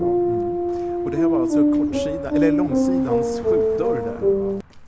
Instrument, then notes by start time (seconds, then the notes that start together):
tuba
0.00 F4
1.15 E4
1.49 D4
1.92 C#4
2.29 D4
2.70 C4
3.07 A#3
3.43 A3
3.81 A#3
4.21 G3